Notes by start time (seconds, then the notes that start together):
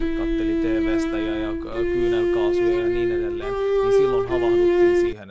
0.00 E4
1.73 F4
3.41 G4
4.28 F4